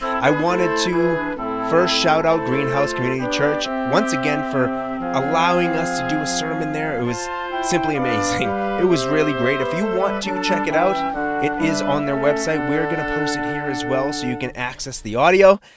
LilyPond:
<<
  \new Staff \with { instrumentName = "flute" } { \time 4/4 \tempo 4 = 132 a'8 b'8 c''4 b'4 a'4~ | a'4 c''2 d''4 | e''2. f''4~ | f''2.~ f''8 a''8~ |
a''8 g''4 f''2 e''8~ | e''2~ e''8 a''4 g''8~ | g''8 fis''4 e''2 fis''8~ | fis''1 | }
  \new Staff \with { instrumentName = "oboe" } { \time 4/4 e'8 gis'8 a'4 gis'4 e'4~ | e'4 a'2 g'4~ | g'2. gis'4~ | gis'2.~ gis'8 c''8~ |
c''4. d''4 b'4 c''8~ | c''2 b'8 a'4 e''8~ | e''8 fis'4 b'4 a'4.~ | a'1 | }
  \new Staff \with { instrumentName = "clarinet" } { \time 4/4 c'8 d'8 e'4. d'8 c'4~ | c'4 e'4 f'4 d'4 | c'1~ | c'2.~ c'8 f'8~ |
f'4 e'8 d'4 g'4.~ | g'4. a'4 d'4. | cis'8 d'2 cis'4 d'8~ | d'1 | }
  \new Staff \with { instrumentName = "bassoon" } { \time 4/4 c'8 b8 a4 e4 a,4~ | a,4 a2 b4 | c'2 c4 f4~ | f2.~ f8 f'8~ |
f'8 e'4 b4 g4 c'8~ | c'4 b8 a8 g8 fis8 g8 e8~ | e8 d4 g4 a4 d8~ | d1 | }
>>